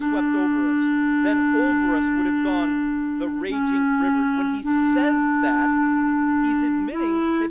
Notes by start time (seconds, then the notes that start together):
0.00 D4
3.48 C#4
4.62 D4
6.91 E4